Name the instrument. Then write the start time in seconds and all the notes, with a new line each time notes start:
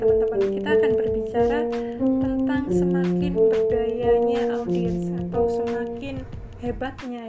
tuba
0.00 A3
0.34 G3
0.67 A3
1.33 A#3
1.99 C4
2.67 F3
3.34 A3
4.02 A#3
4.65 F3
5.33 A#3